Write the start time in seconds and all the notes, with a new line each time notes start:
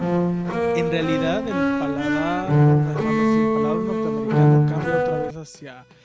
0.00 F3
0.51 A#3
1.02 C4
1.49 C#4
1.98 D4
2.48 D3
2.98 A3
4.31 D3
4.83 B3